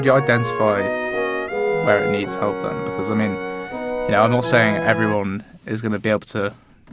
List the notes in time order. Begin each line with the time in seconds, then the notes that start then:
0.00 A#3 F#4 A#4 C#5
0.40 F4 G#4
0.74 B3 D#4 F#4 D#5
1.12 A#3 C#4
1.47 G#3 B3 G#4 F5
2.21 F#3 C#4 A#4 F#5
3.69 B3 D#4 B4
4.40 E3 E4 G#5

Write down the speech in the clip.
do you identify where it needs help then? Because I mean, you know, I'm not saying everyone is going to be able to